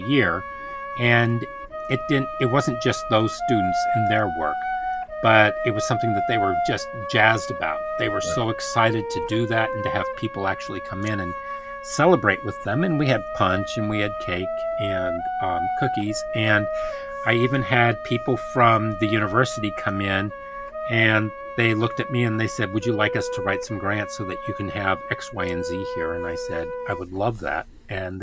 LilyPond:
\new Staff \with { instrumentName = "flute" } { \time 4/4 \tempo 4 = 71 cis''2 dis''2 | f''4 fis''4 dis''4 f''4 | cis''4 dis''4 cis''8 ais'8 c''4 | cis''2. dis''4~ |
dis''4 e''4 fis''4 dis''4 | cis''4 dis''2. | cis''8 dis''16 e''16 cis''2 b'4 | cis''2 b'2 | }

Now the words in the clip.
year. And it didn't it wasn't just those students and their work, but it was something that they were just jazzed about. They were right. so excited to do that and to have people actually come in and celebrate with them. And we had punch and we had cake and um, cookies. And I even had people from the university come in and they looked at me and they said, Would you like us to write some grants so that you can have X, Y, and Z here? And I said, I would love that. And